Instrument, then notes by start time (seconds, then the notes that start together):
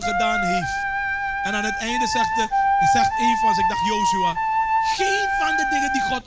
flute
0.01 F5
0.60 G5
1.86 A5
2.50 G5
3.09 A5
3.71 A#5
4.34 A5
4.97 G5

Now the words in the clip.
gedaan heeft. En aan het einde zegt, de, zegt een van ze, ik dacht Jozua. Geen van de dingen die God